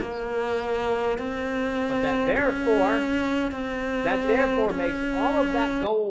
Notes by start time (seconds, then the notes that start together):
0.00 A#3
1.18 C4
2.37 C#4
3.51 C4
4.70 C#4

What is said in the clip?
discourse. But that therefore, that therefore makes all of that go